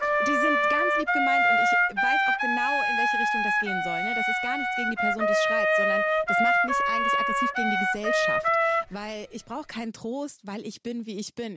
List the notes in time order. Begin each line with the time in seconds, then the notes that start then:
0.00 D5
1.06 F5
1.95 G5
2.38 G#5
3.65 F#5
4.96 F5
5.19 D#5
6.26 F5
6.68 C#5
7.54 F#5
8.03 D#5
8.43 E5